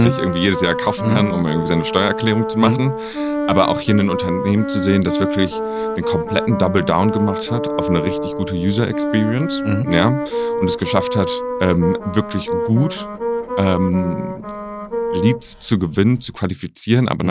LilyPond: \new Staff \with { instrumentName = "bassoon" } { \time 4/4 \tempo 4 = 125 c'4 b4 g4 a4~ | a2~ a8 d'4. | cis'8 b4 cis'4 d'4 a8~ | a8 ais8 a8 g4 a4 d8~ |
d2~ d8 d'4 cis'8~ | cis'8 d'4 ais4 b4.~ | b8 ais8 gis4 ais8 fis8 gis8 ais8 | b4 fis4 gis4 ais4 | }